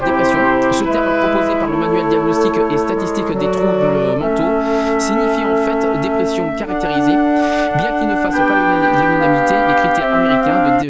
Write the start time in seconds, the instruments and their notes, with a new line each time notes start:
0.00 bassoon C3, clarinet E4, oboe G4, flute C5
0.84 bassoon G#3, oboe B4, flute E5
1.66 bassoon A3, oboe A4, flute C#5
2.95 bassoon G#3
3.32 bassoon F#3, clarinet F#4, flute D5
4.16 bassoon A3, clarinet C#4, flute E5
6.65 bassoon D4, clarinet D4, flute F#5
8.31 bassoon B3, oboe G4, flute G5
9.18 flute F5
9.99 bassoon C4, clarinet C4, flute E5
10.41 clarinet D4, flute F5